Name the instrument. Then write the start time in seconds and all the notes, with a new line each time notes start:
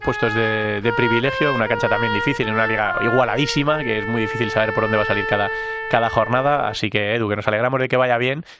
oboe
0.00 G#4
0.83 A#4
1.22 C5
1.64 A#4
2.40 A4
2.82 F4
3.25 A#4
3.66 A4